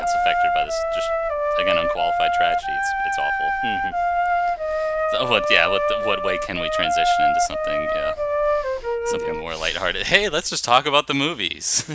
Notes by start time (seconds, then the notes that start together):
0.00 F5
0.66 E5
1.29 D5
1.95 F5
2.61 G5
3.91 F5
4.57 D#5
5.17 D5
6.53 D#5
6.83 F5
7.50 D#5
8.16 D5
8.63 C5
8.82 A#4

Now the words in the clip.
else affected by this just again unqualified tragedy. It's it's awful. Mhm. So what? Yeah. What? What way can we transition into something? Yeah. Something Yep. more lighthearted. Hey, let's just talk about the movies.